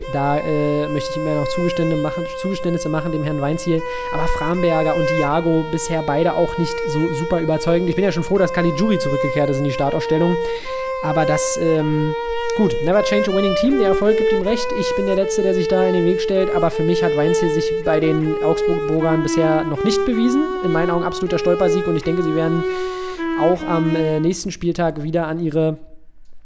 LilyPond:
\new Staff \with { instrumentName = "violin" } { \time 4/4 \tempo 4 = 79 c''1~ | c''4 b'4 c''4 ais'4~ | ais'2. c''4~ | c''4 ais'4 c''4. ais'8~ |
ais'4 c''8 d''8 g'8 a'8 b'4 | a'4. gis'8 a'4. gis'16 fis'16 | gis'4 e'4 g'8 fis'4. | gis'4 fis'4. e'8 dis'4 | }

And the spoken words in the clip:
Da äh, möchte ich immer noch Zugeständnisse machen, Zugeständnisse machen, dem Herrn Weinziel. Aber Framberger und Diago bisher beide auch nicht so super überzeugend. Ich bin ja schon froh, dass Caligiuri zurückgekehrt ist in die Startausstellung. Aber das. Ähm, Gut, never change a winning team. Der Erfolg gibt ihm recht. Ich bin der Letzte, der sich da in den Weg stellt. Aber für mich hat Weinziel sich bei den Augsburg-Burgern bisher noch nicht bewiesen. In meinen Augen absoluter Stolpersieg. Und ich denke, sie werden auch am äh, nächsten Spieltag wieder an ihre